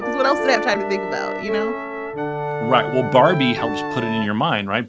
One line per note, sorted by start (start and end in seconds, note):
0.00 0.36 A#3
0.00 1.46 D4
0.00 0.72 F4
0.00 0.71 D5
0.37 0.71 A3
0.71 1.42 G3
0.71 1.43 A#4
0.71 2.14 E5
1.43 2.13 A3
1.43 2.14 C#4
1.43 4.27 A4
2.13 3.56 D3
2.13 3.22 D4
2.13 3.23 F#5
3.23 3.56 E4
3.23 3.57 G5
3.56 3.94 D4
3.56 3.92 F#4
3.56 4.27 A5
3.92 4.27 C#4
3.92 4.27 E4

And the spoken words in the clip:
Because what else did I have time to think about? You know. Right. Well, Barbie helps put it in your mind, right?